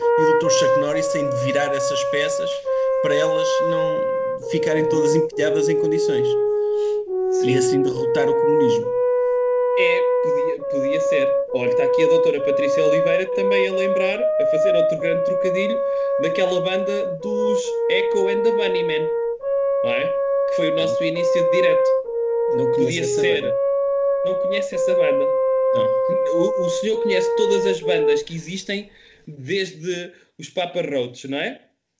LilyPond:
\new Staff \with { instrumentName = "horn" } { \time 4/4 \tempo 4 = 68 ais'8 c''8 cis''2 c''4~ | c''4 ais'4 gis'2 | fis'4 ais'4 b'2 | cis''4 b'4 cis''4 b'8 cis''8 |
dis''4 cis''2~ cis''8 b'8 | ais'2 cis''2 | c''4 ais'4 gis'8 cis''4. | c''2~ c''8 ais'4 a'8 | }